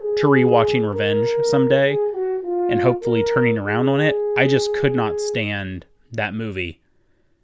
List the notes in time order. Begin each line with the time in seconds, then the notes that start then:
0.00 G#4
0.92 A#4
1.83 G#4
2.13 F#4
2.42 F4
3.01 A#4
3.65 G#4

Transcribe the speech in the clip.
to rewatching Revenge someday and hopefully turning around on it. I just could not stand that movie.